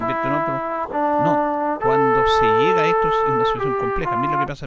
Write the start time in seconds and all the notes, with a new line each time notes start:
0.00 E4
0.92 D4
1.80 A4
3.58 G4
4.04 F4